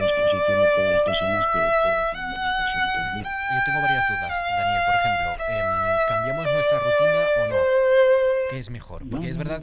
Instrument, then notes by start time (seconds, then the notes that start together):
violin
0.00 D5
1.07 E5
2.14 F#5
3.24 G5
4.29 F5
5.39 E5
6.44 D5
7.50 C5